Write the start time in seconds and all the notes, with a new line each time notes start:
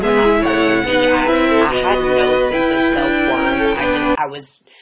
0.00 G#3 B3 G#4 E5
0.24 E4
0.40 A3 C#5 F#5
0.84 B3 D#4 B4
1.26 C4 E4 E5
1.49 A4
1.68 B3 F#4 B4 D#5
2.51 E4 G5
2.95 D4
3.32 C#4 A#4
3.58 A4
3.77 B3 D4 B4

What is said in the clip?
were not serving me. I, I had no sense of self worth. I just, I was